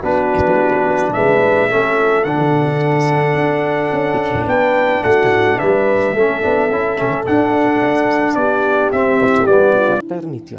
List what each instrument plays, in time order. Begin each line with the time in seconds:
0.00 tuba B3, trombone D4, horn F#4, trumpet B4
1.12 tuba G#3, horn B4, trumpet E5
1.69 tuba A3, trombone C#4, horn A4
2.24 tuba D3, trombone D4, trumpet F#5
3.34 tuba D4
3.92 tuba C#4
4.46 tuba B3, horn B4, trumpet G5
5.03 tuba A3, horn F#4, trumpet F#5
5.58 tuba G3, horn B4, trumpet E5
6.14 tuba A3, trombone C#4, horn A4
6.41 tuba B3, trombone D4
6.70 tuba C#4, trombone E4
6.96 tuba A3, trombone C#4
7.26 trombone D4, tuba D4, trumpet F#5
8.34 tuba B3, horn G4, trumpet D5
8.92 tuba C4, trombone C4, trumpet E5
9.45 tuba G3, trombone B3, trumpet D5
9.75 horn F4